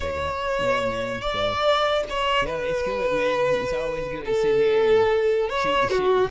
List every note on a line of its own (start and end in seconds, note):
0.00 1.21 C#5
1.21 2.03 D5
2.09 2.46 C#5
2.46 4.22 B4
4.25 5.49 A4
5.49 5.90 C#5
5.90 6.30 F#4